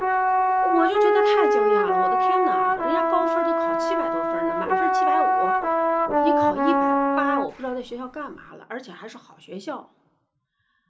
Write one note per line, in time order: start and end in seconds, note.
0.00 0.94 F#4
0.94 1.87 G#4
1.87 2.79 F#4
2.79 4.66 E4
4.69 5.62 F#4
5.62 6.09 E4
6.10 6.54 D4
6.54 7.48 C#4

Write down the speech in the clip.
我就觉得太惊讶了，我的天呐，人家高分都考七百多分呢，满分七百五，你考一百八，我不知道在学校干嘛了，而且还是好学校。